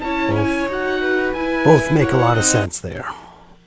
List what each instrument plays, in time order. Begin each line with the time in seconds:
0.00 cello C#4, viola E4, violin C#5, oboe A5
0.35 oboe G#5
0.67 cello D#4, viola F#4, oboe F#5
1.01 violin B4
1.33 cello E4, viola E4, oboe G#5
1.99 cello A#3, violin C#5, oboe F#5
2.34 cello C4, viola D#4, violin D#5